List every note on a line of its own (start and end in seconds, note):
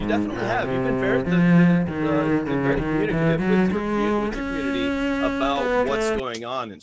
0.00 0.31 G#2
0.31 0.62 A#2
0.63 1.25 C3
1.25 1.87 F3
1.87 2.46 D#3
2.46 2.77 C#3
2.78 3.08 D#3
3.12 3.39 E3
3.39 3.69 F#3
3.71 4.32 G#3
4.34 5.56 C#4
5.56 5.87 B3
5.88 6.19 A3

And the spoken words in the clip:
You definitely Um, have. You've been very the the uh, been very communicative with your commu- with your community about what's going on and